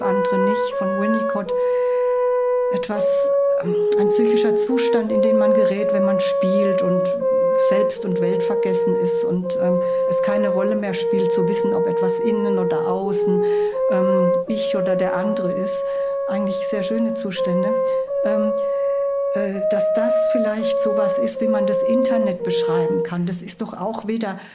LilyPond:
\new Staff \with { instrumentName = "horn" } { \time 4/4 \tempo 4 = 83 b'4 cis''4 b'2 | cis''4 gis'4. ais'8 c''4 | cis''2 c''4 ais'4~ | ais'4 c''2 ais'4~ |
ais'2 gis'4 c''4 | cis''1 | c''4 cis''2 dis''4~ | dis''8 cis''4 c''4. ais'4 | }